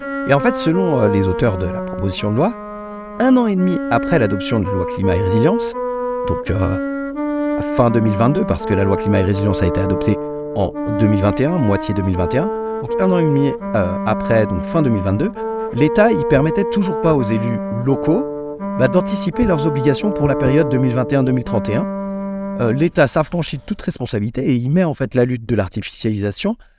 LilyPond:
\new Staff \with { instrumentName = "bassoon" } { \time 4/4 \tempo 4 = 84 cis'8 c'8 ais4 fis4 gis4~ | gis4 cis'4. b8 ais4 | b4 cis'4 d'4 g4 | a4 d2 d'4 |
dis'4 a4 ais4 g4~ | g4. a8 ais4. a8 | g4 d4 g4 a4 | d2 g2 | }